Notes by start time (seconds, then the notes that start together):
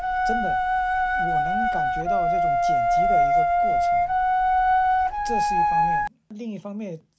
0.00 F#5
2.04 F5
4.06 F#5
5.10 G#5